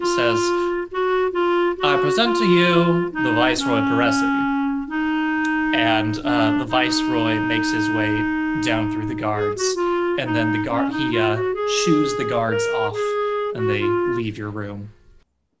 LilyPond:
\new Staff \with { instrumentName = "clarinet" } { \time 4/4 \tempo 4 = 135 f'2 fis'4 f'4 | fis'4 f'2 dis'4 | cis'2. dis'4~ | dis'2 d'4 dis'4~ |
dis'1~ | dis'4 gis'8 fis'8 f'4 dis'4 | cis'8 dis'8 f'8 fis'8 gis'2 | ais'4 gis'4. fis'8 f'4 | }